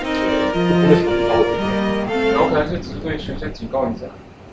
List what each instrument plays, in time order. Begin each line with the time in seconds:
0.00 cello C4, viola D#4, violin A#4 D#5
0.28 violin D5
0.53 cello F3, viola F4, violin D#5
0.81 violin A4
1.02 cello A#3, violin A#4 D5
1.57 cello G3, viola A#3, violin D#5
2.06 cello A3, viola C4, violin A4 F5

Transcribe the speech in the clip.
对，不同的程度它会不同的惩罚。有可能是只是对学生警告一下。